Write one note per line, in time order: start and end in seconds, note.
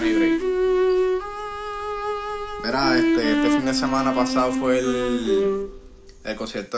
0.00 0.39 E4
0.39 1.20 F#4
1.20 2.81 G#4
2.82 3.21 E4
3.21 3.61 D4
3.61 4.82 C4
4.82 5.23 B3
5.26 5.66 G3